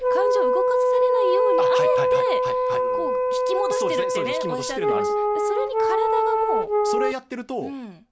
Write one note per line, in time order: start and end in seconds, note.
0.00 4.76 B4
4.76 5.69 G#4
5.69 6.65 A4
6.65 7.12 G#4